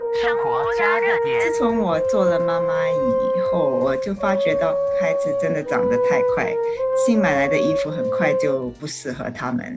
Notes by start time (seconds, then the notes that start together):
0.00 A#4
1.88 C5
4.17 C#5
5.65 B4
6.40 A#4
6.76 C5
7.12 C#5
7.88 C5